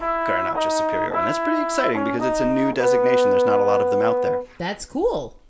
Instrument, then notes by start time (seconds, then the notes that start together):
trombone
0.00 E4
0.55 D#4
1.13 E4
1.94 C#4
2.19 D#4
2.78 B3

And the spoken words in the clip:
Garnacha Superior, and that's pretty exciting because it's a new designation. There's not a lot of them out there. That's cool.